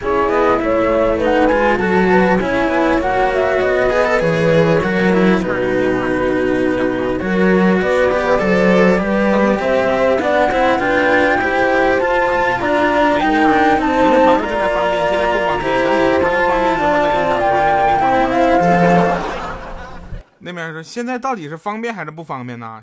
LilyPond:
<<
  \new Staff \with { instrumentName = "flute" } { \time 4/4 \tempo 4 = 100 cis''8 dis''8 e''4 fis''8 gis''8 a''4 | gis''4 fis''8 e''8 dis''4 cis''4~ | cis''4 b'2. | cis''4 d''2. |
e''4 fis''4 g''2 | a''4 ais''4 g''4 a''4 | ais''2. a''4~ | a''4 g''4. f''4. | }
  \new Staff \with { instrumentName = "horn" } { \time 4/4 gis'4 cis''4 b'4 a'8 b'8 | cis''2~ cis''8 b'4. | ais'4 fis'2. | ais'4 b'4 c''4 b'4 |
c''4 d''8 c''8 b'4 c''4~ | c''4 d''4 ais'4 c''4 | d''2 c''2 | d''2 c''2 | }
  \new Staff \with { instrumentName = "cello" } { \time 4/4 e'2 dis'8 f'8 fis'4 | e'4 fis'4. gis'16 a'16 gis'4 | fis'8 e'8 dis'2. | fis'4. g'8 a'4 g'4~ |
g'4 d'8 e'8 f'4 g'4 | f'2 dis'2 | f'2 g'4 f'4~ | f'2 e'4 a'4 | }
  \new Staff \with { instrumentName = "cello" } { \time 4/4 cis'8 b8 a4. gis8 fis4 | cis'8 b8 ais4 b4 e4 | fis4 b,2. | fis4 b4 fis4 g4 |
c'4 b8 c'8 d'4 e'4 | f'4 d'4 dis'8 d'8 c'4 | ais2 e'4 f'8 e'8 | d'8 c'8 ais4 c'4 f4 | }
>>